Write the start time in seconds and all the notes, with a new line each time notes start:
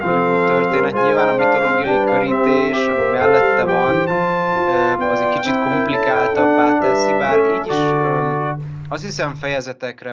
0.00 F3 C4 F5
0.07 A4
0.69 G3 A#4
0.92 G#3 F4 C5 G#5
1.16 D#4 G5
1.38 D4 F5
1.62 C4
1.83 G3 D4 B4 G5
2.07 F5
2.25 C4 G4 E5
2.72 G4 C5
2.97 A#3
3.19 A3 A4 F5
3.40 G3
3.61 F3 G4 G5
3.86 E3
4.07 F3 F4 A5
4.55 F4
4.98 B3 D5 G5
5.43 C4 E4 C5
5.69 A#4
5.89 C#4 A4 A5
6.14 G5
6.33 D4 F#5
6.79 G3 B4 E5
7.25 A3 C#4 A4
7.68 D3 F#4 D5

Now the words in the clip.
bonyolult történet. Nyilván a mitológiai körítés, ami mellette van, az egy kicsit komplikáltabbá teszi, bár így is azt hiszem fejezetekre